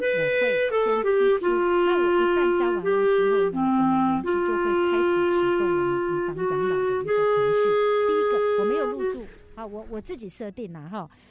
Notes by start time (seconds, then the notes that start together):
0.00 B4
0.71 A4
1.03 G4
1.41 F4
2.82 G4
3.52 C4
4.23 F4
6.34 F#4
7.05 G#4
8.96 F#4